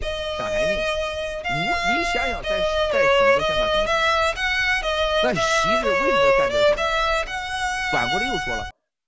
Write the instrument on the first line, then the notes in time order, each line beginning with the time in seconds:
violin
0.02 D#5
1.43 F5
2.43 D#5
2.91 C#5
3.39 D#5
3.86 E5
4.35 F#5
4.82 D#5
5.35 E5
5.82 C#5
6.49 D5
6.77 E5
7.26 F#5